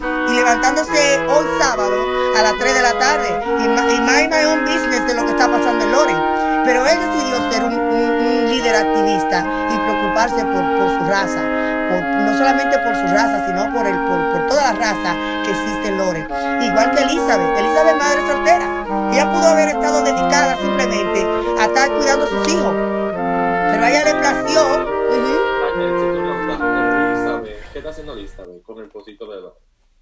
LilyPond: <<
  \new Staff \with { instrumentName = "flute" } { \time 4/4 \tempo 4 = 70 b'4. cis''8 dis''4 f''4 | fis''4 gis''2 g''4 | f''2 g''4 gis''4 | g''4 dis''4 f''2 |
g''4 gis''2 f''4 | g''4 gis''4 g''4 f''4 | dis''4 d''4 dis''4 f''4 | dis''4 d''8 c''4. ais'4 | }
  \new Staff \with { instrumentName = "oboe" } { \time 4/4 fis'4 gis'8 ais'8 b'2 | ais'4 gis'4 ais'2 | c''4 ais'2 c''4 | ais'4 gis'2. |
ais'4 c''2 gis'4 | cis''2 ais'4 c''4~ | c''4 ais'2 a'4 | g'8 a'8 ais'4. a'8 f'4 | }
  \new Staff \with { instrumentName = "clarinet" } { \time 4/4 dis'4 e'4 fis'4 gis'4 | cis'4 dis'4 f'4. dis'8~ | dis'8 d'16 c'16 d'4 dis'2 | cis'4 dis'4 cis'2~ |
cis'4 dis'2 cis'4~ | cis'8 dis'8 f'4 dis'8 d'8 c'4 | f'2 g'4 c'8 d'8 | dis'8 f'8 g'4 f'8. dis'16 d'4 | }
  \new Staff \with { instrumentName = "bassoon" } { \time 4/4 b4 e4 b4 gis4 | ais4 c'4 d'4 dis'4 | gis4 ais4 dis4 gis4 | ais4 c'4 cis'2 |
ais4 gis2 cis'8 c'8 | ais4 gis4 g4 a8 f8 | g8 a8 ais8 a8 g4 f4 | c4 dis4 f4 ais,4 | }
>>